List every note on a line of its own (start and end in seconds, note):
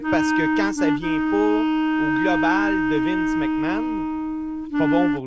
0.00 0.73 D#4
0.73 0.98 D4
0.99 4.69 D#4
4.69 5.19 D4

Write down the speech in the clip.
parce que quand ça vient pas au global de Vince McMahon, c'est pas bon pour